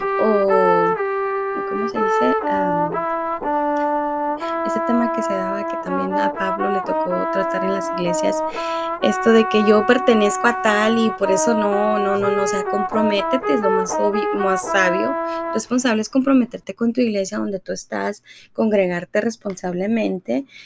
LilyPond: \new Staff \with { instrumentName = "trombone" } { \time 4/4 \tempo 4 = 123 g'4 a'4 g'2 | a'4 d'4 e'4 d'4~ | d'4 e'2. | cis'8 d'8 e'8 fis'8 dis'8 e'4.~ |
e'8 dis'4 e'4 fis'4.~ | fis'2. dis'4 | fis'4 gis'4 fis'8 dis'8 e'8 gis'8 | a'8 dis'8 gis'8 fis'8 e'2 | }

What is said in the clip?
O, ¿cómo se dice? Ese tema que se daba, que también a Pablo le tocó tratar en las iglesias, esto de que yo pertenezco a tal y por eso no, no, no, no, o sea, comprométete, es lo más obvio, más sabio, responsable es comprometerte con tu iglesia donde tú estás, congregarte responsablemente,